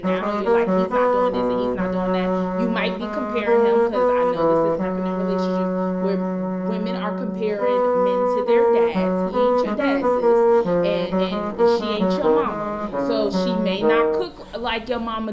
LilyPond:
\new Staff \with { instrumentName = "bassoon" } { \time 4/4 \tempo 4 = 135 fis8 gis8 ais8 fis8 b4 b,4 | fis2~ fis8. gis4 ais16~ | ais8. b4 e4 fis4~ fis16~ | fis1~ |
fis4 b2 ais4 | fis4 b8. gis16 cis'8 b8 ais4 | f4 fis8 gis8 ais8 gis8 fis8 dis8 | gis4 cis4 fis4 dis4 | }